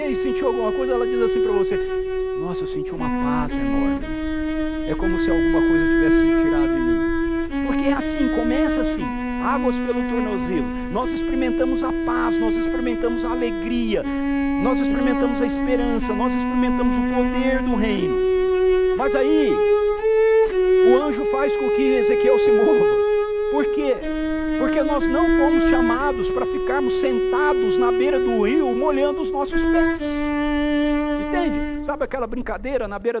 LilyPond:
\new Staff \with { instrumentName = "viola" } { \time 4/4 \tempo 4 = 60 fis'2. b8 cis'8 | dis'4 e'2~ e'8 cis'8 | dis'4 b2 e'4~ | e'2 cis'2 |
b2 fis'4 gis'4 | a'8 fis'8 gis'2. | dis'4 e'4 fis'2~ | fis'4. e'8 d'2 | }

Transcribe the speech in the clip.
aí, sentiu alguma coisa? Ela diz assim para você: Nossa, eu senti uma paz enorme. É como se alguma coisa tivesse sido tirada de mim. Porque é assim, começa assim, águas pelo tornozelo. Nós experimentamos a paz, nós experimentamos a alegria, nós experimentamos a esperança, nós experimentamos o poder do reino. Mas aí, o anjo faz com que Ezequiel se mova. Por quê? Porque nós não fomos chamados para ficarmos sentados na beira do rio molhando os nossos pés. Entende? Sabe aquela brincadeira na beira